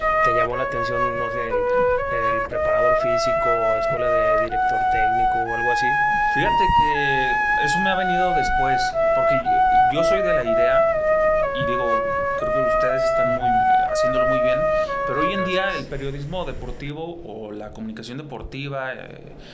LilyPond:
\new Staff \with { instrumentName = "flute" } { \time 4/4 \tempo 4 = 121 dis''4 cis''2 b'4 | cis''4 dis''4 e''2 | dis''4 fis''2 gis''4~ | gis''4 ais''4 gis''2 |
fis''2 e''4 fis''4 | e''8 dis''8 e''4 dis''4 cis''4~ | cis''4 dis''4 e''4 fis''4 | dis''2 cis''2 | }